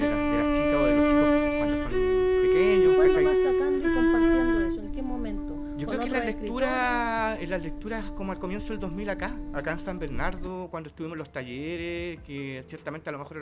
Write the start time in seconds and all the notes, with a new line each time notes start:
0.00 D4
1.90 F#4
3.81 E4
4.76 D4